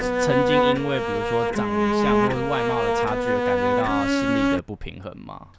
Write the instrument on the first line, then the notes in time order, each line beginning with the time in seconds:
cello
0.00 B3
0.76 A#3
1.54 G#3
2.31 A#3
3.08 B3
3.87 C#4